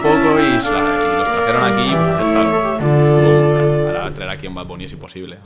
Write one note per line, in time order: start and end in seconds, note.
0.00 0.63 C#4
0.00 0.63 E4
0.00 0.62 E5
0.00 0.34 A5
0.34 0.62 G5
0.62 1.25 D4
0.62 1.24 A4
0.62 2.18 D5
0.62 1.86 F5
1.24 1.57 A#3
1.24 1.86 A#4
1.57 1.88 G3
1.89 2.18 E3
1.89 2.20 G4
1.89 2.81 E5
2.18 2.79 A3
2.18 2.51 E4
2.18 2.79 C#5
2.51 2.62 A4
2.62 2.77 G4
2.79 4.03 D3
2.79 4.04 F4
2.79 4.02 A4
2.79 4.04 D5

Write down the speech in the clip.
poco y, la- y los trajeron aquí pues acertaron. Y estuvo, o sea, ahora traer aquí a un Bad Bunny es imposible.